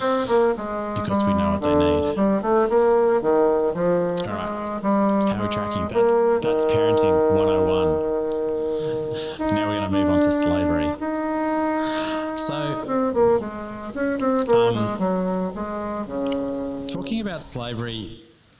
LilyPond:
\new Staff \with { instrumentName = "bassoon" } { \time 4/4 \tempo 4 = 112 c'8 ais8 gis4 g4 d4 | g8 a8 ais4 dis4 f4 | gis4 g4 gis4 ais4 | dis1~ |
dis4. dis'4 d'4.~ | d'8 dis'2.~ dis'8 | c'8 ais8 gis4 cis'8 c'8 ais8 gis8 | fis4 gis4 cis2 | }